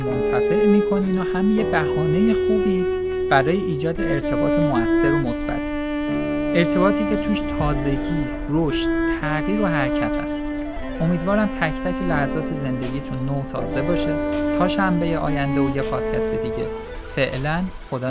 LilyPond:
\new Staff \with { instrumentName = "viola" } { \time 4/4 \tempo 4 = 114 gis'2 fis'2~ | fis'2.~ fis'8 e'8 | d'4 e'4 d'2~ | d'1~ |
d'8 e'4 d'2~ d'8~ | d'8 c'2.~ c'8~ | c'2 d'2~ | d'4 cis'4 a2 | }